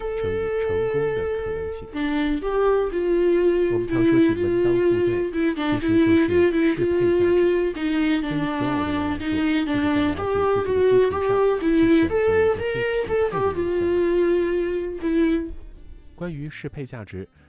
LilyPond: \new Staff \with { instrumentName = "viola" } { \time 4/4 \tempo 4 = 124 a'1 | d'4 g'4 f'2 | e'4 f'2 e'8 d'8 | e'4 f'8 e'8 f'2 |
dis'4 d'2 dis'4 | d'4 g'4 fis'4 g'4 | e'4 a'4 ais'4 a'8 g'8 | f'2. e'4 | }